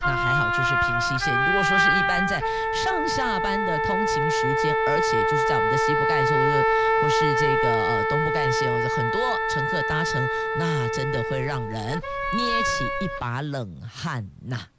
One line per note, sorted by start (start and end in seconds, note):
0.01 1.20 F4
1.20 2.40 G4
2.40 12.00 A4
12.02 13.21 C#5